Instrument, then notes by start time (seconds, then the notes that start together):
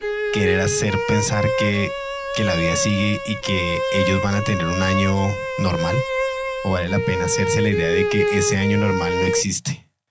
violin
0.01 G#4
0.86 A#4
1.29 C5
1.71 C#5
3.42 C5
4.29 C#5
5.14 C5
6.86 A#4
7.71 G#4
8.57 A#4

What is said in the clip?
querer hacer pensar que, que la vida sigue y que ellos van a tener un año normal? ¿O vale la pena hacerse la idea de que ese año normal no existe?